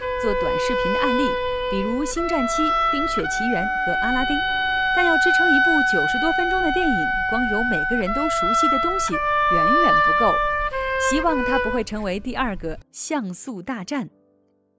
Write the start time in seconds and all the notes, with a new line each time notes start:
0.00 B4
2.16 E5
3.22 F#5
8.06 E5
9.11 D5
10.71 C5
11.27 B4